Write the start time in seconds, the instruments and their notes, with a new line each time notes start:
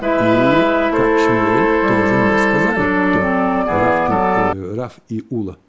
0.00 bassoon G#3, clarinet E4, oboe B4, flute E5
0.90 bassoon A3, oboe A4, flute C5
1.81 bassoon G3
2.75 bassoon F#3, clarinet D4, flute D5
3.20 clarinet C4
3.65 bassoon E3, clarinet B3, oboe G#4
4.09 bassoon F#3, oboe A4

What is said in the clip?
И как Шмуэль тоже не сказали, то Раф и, э, Раф и Ула.